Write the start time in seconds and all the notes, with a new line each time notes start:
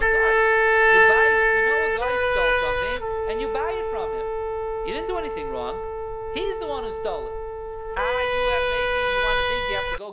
0.00 A4
2.00 B4
3.00 A4
7.97 B4